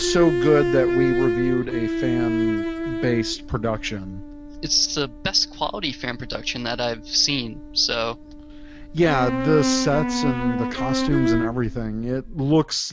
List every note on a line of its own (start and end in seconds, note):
0.00 1.64 F4
1.70 3.33 E4
3.33 9.06 D4
9.06 9.89 C4
9.91 10.73 B3
10.75 11.10 C4
11.10 11.51 E4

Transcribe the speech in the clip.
so good that we reviewed a fan based production. It's the best quality fan production that I've seen. So Yeah, the sets and the costumes and everything. It looks